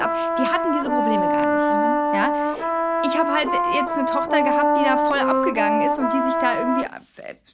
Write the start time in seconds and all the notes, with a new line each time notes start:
0.00 E4
0.86 D4
2.58 E4
3.45 F4
3.87 E4
4.28 D4
5.15 C4
5.54 D4
6.00 E4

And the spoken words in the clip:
ab. Die hatten diese Probleme gar nicht. Mhm. Ja. Ich habe halt jetzt eine Tochter gehabt, die da voll abgegangen ist und die sich da irgendwie äh,